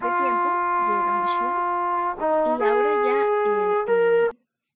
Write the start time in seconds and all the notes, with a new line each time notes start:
0.01 F4
2.20 D#4
2.59 G#4
3.87 A#4